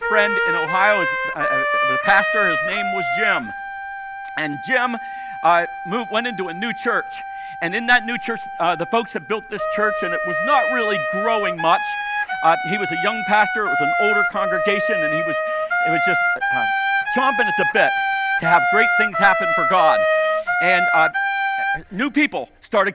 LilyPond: \new Staff \with { instrumentName = "trumpet" } { \time 4/4 \tempo 4 = 88 ais'4 c''4 d''4 dis''4 | f''4 g''2.~ | g''1~ | g''2 dis''2~ |
dis''4 gis''4 fis''2 | f''4 dis''2 f''4 | g''4 gis''4 g''4 f''4 | e''4 dis''4 f''4 g''4 | }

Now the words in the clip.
friend in Ohio. It uh, was a pastor. His name was Jim. And Jim uh, moved, went into a new church. And in that new church, uh, the folks had built this church, and it was not really growing much. Uh, he was a young pastor. It was an older congregation, and he was, it was just uh, chomping at the bit to have great things happen for God. And uh, new people started